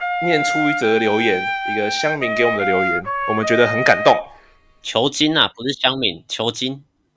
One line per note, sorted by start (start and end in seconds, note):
0.00 0.81 F5
0.81 2.18 G5
2.20 2.59 D#5
2.59 3.01 F5
3.04 3.41 C#5
3.41 4.25 D#5